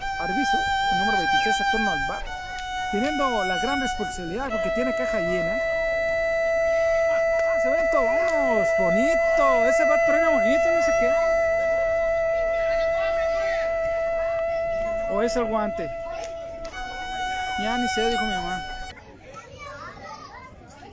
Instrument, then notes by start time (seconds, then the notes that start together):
violin
0.00 G5
2.26 F#5
4.49 E5
16.71 F#5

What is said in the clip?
Arviso, el número 23, el turno al bat. Teniendo la gran responsabilidad porque tiene caja llena. Ah, se ven todos, vámonos, bonito. Ese bat truena bonito, no sé qué. ¿O es el guante? Ya ni sé, dijo mi mamá.